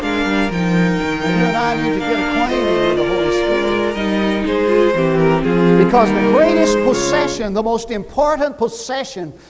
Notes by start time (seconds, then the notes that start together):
0.00 G#3 D4 A#4 F5
0.24 G3
0.50 F3 D#4 G5
1.02 D#3
1.26 F3
1.49 D#3
1.97 A#3 D4 F5
2.48 A3 F4 C5 D#5
2.96 A#3 A#4 D5
3.47 G#3
3.94 G3 D#4 D#5
4.45 G#3 G#4 C5
4.67 F4
4.94 E3 C4 G4
5.17 A#4
5.42 F3 F4 G#4
5.90 G3 A#3 D#4 A#4
6.39 G#3 C5
6.88 C#3 F4 C#5